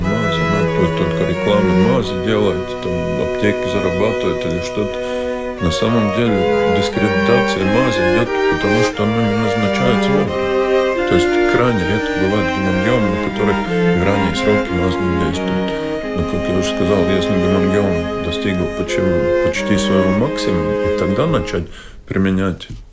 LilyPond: <<
  \new Staff \with { instrumentName = "violin" } { \time 4/4 \tempo 4 = 89 e''4 cis''2 dis''4~ | dis''1~ | dis''16 cis''8 dis''8 f''4 g''4 gis''8.~ | gis''16 g''4 f''2 dis''8.~ |
dis''16 f''4 g''2 f''8.~ | f''2~ f''8. dis''4~ dis''16~ | dis''1 | c''4 cis''4 c''2 | }
  \new Staff \with { instrumentName = "violin" } { \time 4/4 b'2 ais'4 b'4~ | b'1~ | b'16 cis''4 b'4 cis''4 c''8.~ | c''16 ais'8 c''8 d''2 c''8.~ |
c''8. ais'4. c''4. ais'16~ | ais'16 a'8 ais'8 c''8 f'4 ais'4 gis'16~ | gis'1~ | gis'4 ais'4 gis'2 | }
  \new Staff \with { instrumentName = "viola" } { \time 4/4 gis'2 fis'2~ | fis'1~ | fis'4~ fis'16 gis'4 ais'4 dis'8 f'16~ | f'16 g'8 gis'8 ais'4. gis'8 g'8.~ |
g'16 f'4 dis'2~ dis'8.~ | dis'8. cis'8 c'8 cis'2 c'16~ | c'1 | f'4 dis'2. | }
  \new Staff \with { instrumentName = "cello" } { \time 4/4 e2 fis4 b,4~ | b,2.~ b,16 b8.~ | b16 ais4 gis4 g4 c'8 d'16~ | d'16 dis'4 ais4 g4 c'8.~ |
c'16 d'4 dis'8 d'8 c'8 ais8 gis8 g16~ | g16 f8 g8 gis8 ais8 gis8 fis8 dis8 gis16~ | gis1~ | gis4 g4 gis2 | }
>>